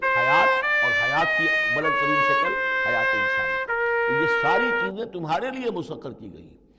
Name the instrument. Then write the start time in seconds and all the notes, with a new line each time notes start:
trumpet
0.02 C5
0.62 D5
1.20 D#5
1.83 C#5
2.44 C5
3.68 A#4